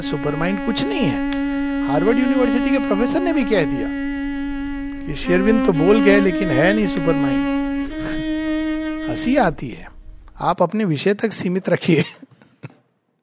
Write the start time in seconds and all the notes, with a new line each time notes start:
0.00 C#4
5.24 C4
5.73 C#4
6.27 D#4
6.82 C#4
7.90 D#4